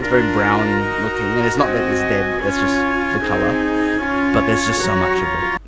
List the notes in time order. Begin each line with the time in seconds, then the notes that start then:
0.00 D4 F4 A#4 A#5
0.78 D#4 F#4
1.58 C4 D#5 G#5
2.40 C#4 F4 C#5
3.20 C4 D#4 G#4
3.97 C#4 F4 C#5
4.79 F#3 F#4 A#5
5.20 F4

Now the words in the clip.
It's very brown looking, and it's not that it's dead. That's just the color but there's just so much of it.